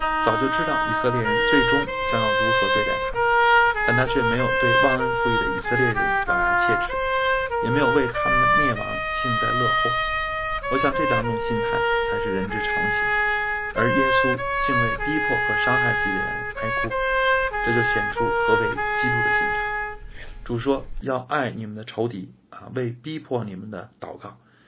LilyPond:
\new Staff \with { instrumentName = "oboe" } { \time 4/4 \tempo 4 = 96 dis'2 ais'4 c''4~ | c''4 ais'4 gis'8 ais'8 c''4 | ais'4 gis'8 g'8 f'4 c''4 | ais'4 d''4 dis''2~ |
dis''4 cis''8 c''8 ais'2 | gis'2 c''4 cis''4 | gis'2~ gis'8 cis''8 c''4 | gis'4 ais'4 gis'2 | }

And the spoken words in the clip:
早就知道以色列人最终将要如何对待他。但他却没有对忘恩负义的以色列人咬牙切齿，也没有为他们的灭亡幸灾乐祸。我想这两种心态才是人之常情。而耶稣竟为逼迫和伤害自己的人哀哭，这就显出何为基督的心肠。主说要爱你们的仇敌啊，为逼迫你们的祷告，